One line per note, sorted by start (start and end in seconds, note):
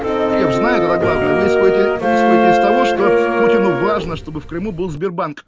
0.00 1.00 C4
0.00 0.50 D#4
0.00 0.98 A4
0.00 1.99 D#5
0.52 1.01 F4
1.00 2.00 A#3
1.00 1.99 F#4
1.00 1.98 A#4
1.99 2.99 A3
1.99 3.96 F4
1.99 2.98 C5
1.99 2.97 F5
2.97 3.97 A#3
2.97 3.98 A#4
2.97 3.95 C#5